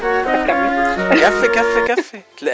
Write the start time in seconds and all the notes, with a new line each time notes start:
0.00 A#3 F#4 C#5 F#5
0.23 C4 D#4 D#5
0.46 C#4 F4 C#5 F5
0.76 G#4
0.95 F#3 F#4 A#4 D#5
1.22 G#3
1.43 A#3 F4 C#5